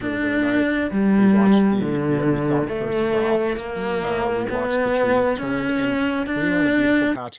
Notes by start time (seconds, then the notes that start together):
0.01 D4
0.91 G3
1.80 D3
2.68 A3
3.56 A#3
4.49 B3
5.37 C#4
6.26 D4